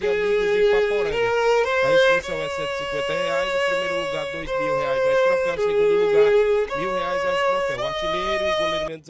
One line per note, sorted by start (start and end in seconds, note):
0.01 1.11 G#4
1.11 1.64 A#4
1.64 2.19 C5
2.22 4.44 C#5
4.46 5.56 C5
5.56 6.67 G#4
6.69 7.78 C#5
7.78 8.88 D#5